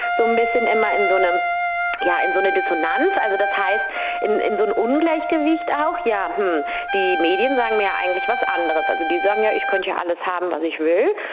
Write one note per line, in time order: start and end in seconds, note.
0.00 1.97 F5
1.98 3.93 G5
3.93 6.88 F5
6.88 9.83 G5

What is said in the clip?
so ein bisschen immer in so eine ja, in so eine Dissonanz, also das heißt, in, in so ein Ungleichgewicht auch, ja, hm, die Medien sagen mir ja eigentlich was anderes. Also die sagen ja, ich könnte ja alles haben, was ich will.